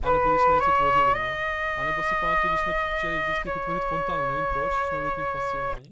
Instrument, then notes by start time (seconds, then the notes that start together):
flute
0.04 B4
0.60 C#5
1.14 D#5
3.45 C#5